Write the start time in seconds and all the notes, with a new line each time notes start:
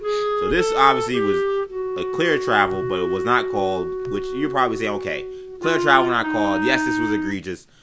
0.00 G#4
0.54 A4
1.11 G4
1.67 F#4
5.60 F4
6.20 D#4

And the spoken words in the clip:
So this obviously was a clear travel, but it was not called. Which you're probably saying, okay, clear travel not called. Yes, this was egregious,